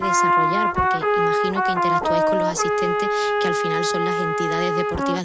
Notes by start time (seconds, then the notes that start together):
0.00 F4
0.75 F#4
1.01 G#4
1.55 F#4
1.76 F4
2.03 D#4
2.57 G#4
4.96 C#4